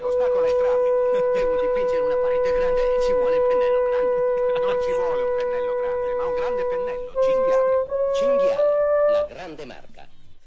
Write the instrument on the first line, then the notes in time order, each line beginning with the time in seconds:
horn
0.00 B4
7.14 C5
7.88 C#5
8.55 D5